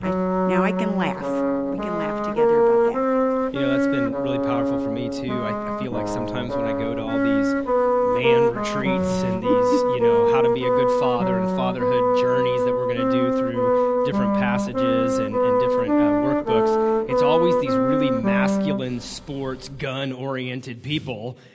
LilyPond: \new Staff \with { instrumentName = "bassoon" } { \time 4/4 \tempo 4 = 102 fis2 cis4 gis4 | ais4 c'4 cis'4 cis4~ | cis4 gis4 gis,4 cis4 | cis'4 b4 ais8 gis8 fis4 |
b4 ais4 b4 fis4 | b2 c'4 b4 | g4 c'4 b4 d'4 | a4 b4 c'4 g4 | }